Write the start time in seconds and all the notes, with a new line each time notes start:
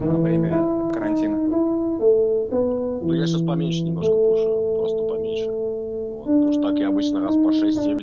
0.00 E3
0.50 E4
1.00 D#4
1.51 E4
1.99 A3
2.51 B3
3.01 E3
4.00 A3
6.25 D4
7.25 D#4
7.75 D4